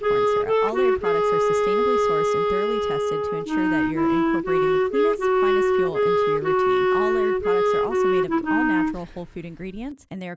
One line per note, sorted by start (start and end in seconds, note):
0.00 0.46 G#4
0.46 0.71 A4
0.72 0.97 F#4
1.00 3.46 G#4
3.46 3.93 D#4
3.93 4.42 E4
4.43 4.90 F#4
4.90 5.15 G#4
5.18 5.91 F#4
5.91 6.41 G#4
6.41 7.40 F#4
7.40 7.88 G#4
7.88 8.25 F#4
8.27 8.40 E4
8.42 8.91 D#4